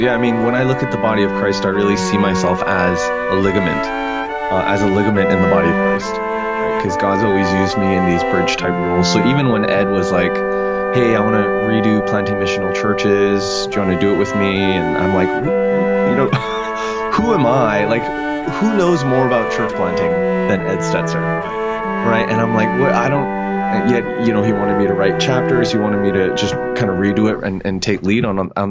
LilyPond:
<<
  \new Staff \with { instrumentName = "trumpet" } { \time 4/4 \tempo 4 = 70 b'2 cis''4 d''4 | e''8 g''8 fis''4 e''8 d''8 c''4 | d''4 e''4 f''4 d''4~ | d''1 |
e''4 fis''4 e''4 cis''4 | fis''2 d''4 e''4~ | e''8 d''8 cis''4 d''4 b'4~ | b'8 a'8 g'4 fis'2 | }
  \new Staff \with { instrumentName = "flute" } { \time 4/4 fis'4 b'4 ais'4 b'4 | a'2 b'4 a'4~ | a'8 g'4. a'4 g'4~ | g'1~ |
g'4 fis'4 b'4 a'4~ | a'2 b'2 | a'8 gis'8 a'2 g'4 | fis'4. e'8 dis'2 | }
  \new Staff \with { instrumentName = "trombone" } { \time 4/4 d'2 fis'2 | e'4 d'4 b4 e'4 | d'4 c'8 b8 c'4 b4~ | b1 |
c'8 e'8 d'4 b4 e'4 | d'4. e'8 fis'4 b4 | e'2 d'4. e'8 | b1 | }
  \new Staff \with { instrumentName = "cello" } { \time 4/4 b4 g4 fis4 b4 | cis'4 d'4 g4 a4 | b4 c'4 f4 g4~ | g1 |
c'4 d'4 g4 a4 | d4 d'8 cis'8 b8 a8 gis8 fis8 | e4 a8 g8 fis4 g4 | dis4 e4 b,2 | }
>>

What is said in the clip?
Yeah, I mean, when I look at the body of Christ, I really see myself as a ligament, uh, as a ligament in the body of Christ. right? Because God's always used me in these bridge type roles. So even when Ed was like, "Hey, I want to redo planting missional churches. Do you want to do it with me?" and I'm like, we, we, you know, who am I? Like, who knows more about church planting than Ed Stetzer? Right. Right. And I'm like, what? I don't. Yet, you know, he wanted me to write chapters. He wanted me to just kind of redo it and, and take lead on on